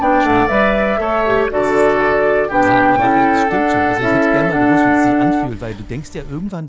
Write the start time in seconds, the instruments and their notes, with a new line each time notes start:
0.00 bassoon B3, clarinet D4, oboe D5, flute G5
0.23 bassoon A3, flute F#5
0.47 bassoon G3, clarinet B4, flute E5
0.97 bassoon A3, clarinet A4, oboe C#5
1.26 clarinet G4
1.49 bassoon D3, clarinet F#4, oboe A4, flute D5
2.48 bassoon B3, clarinet D4, oboe G4, flute G5
2.98 bassoon C#4, clarinet E4, oboe A4
3.47 clarinet D4, bassoon D4, flute F#5
4.00 bassoon C#4, clarinet E4, flute E5
4.47 clarinet D4, bassoon D4, flute F#5